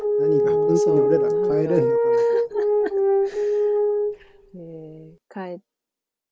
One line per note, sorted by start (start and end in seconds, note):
0.00 1.66 G#4
1.66 2.50 A#4
2.51 2.89 G#4
2.89 3.31 G4
3.32 4.16 G#4